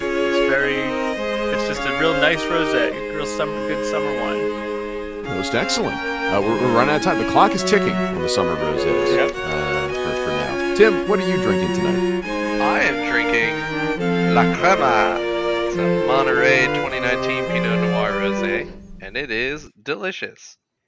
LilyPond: <<
  \new Staff \with { instrumentName = "violin" } { \time 4/4 \tempo 4 = 103 cis''4 dis''2 f''4 | dis''4 c''2.~ | c''4 f''4 g''4 gis''4~ | gis''4 e''4 dis''4 cis''4 |
fis''4 gis''2 ais''4~ | ais''4 gis''4 f''4 g''4 | f''4 dis''4 d''4 c''4 | f''4 dis''4 d''2 | }
  \new Staff \with { instrumentName = "violin" } { \time 4/4 gis'4. ais'8 c''4 cis''8 c''8 | ais'4 gis'2.~ | gis'2 ais'4 c''4 | cis''2 b'8. ais'16 gis'4 |
cis''4 dis''4 cis''2~ | cis''4 c''4 ais'2 | a'4 c''4 ais'4 a'4~ | a'8 b'8 c''2 b'4 | }
  \new Staff \with { instrumentName = "viola" } { \time 4/4 f'4 dis'4 gis'2 | g'4 dis'2.~ | dis'4 cis'2 dis'4 | e'4 fis'2 f'4 |
fis'2 f'4 fis'4 | f'4 dis'4 d'4 dis'8 d'8 | c'4 f'2.~ | f'4 g'4 gis'4 g'8 f'8 | }
  \new Staff \with { instrumentName = "cello" } { \time 4/4 cis'4 c'4 gis4 cis'4 | dis'4 gis2.~ | gis4 cis'8 c'8 ais4 gis4 | cis'4 fis4 b2 |
ais4 b4 cis'4 fis4~ | fis4 gis4 ais4 dis4 | f4 a4 ais4 f8 dis8 | d4 c4 f4 g4 | }
>>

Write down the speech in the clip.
It's very, it's just a real nice rosé, real summer, good summer wine. Most excellent. Uh, we're, we're running out of time. The clock is ticking on the summer rosés. Yep. Uh, for for now, Tim, what are you drinking tonight? I am drinking La Crema. That's a Monterey 2019 Pinot Noir Rosé, and it is delicious.